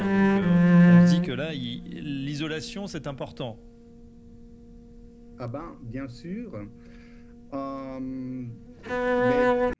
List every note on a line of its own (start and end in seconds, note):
0.00 0.41 G3
0.41 1.26 F3
1.26 8.87 A#3
8.88 9.73 B3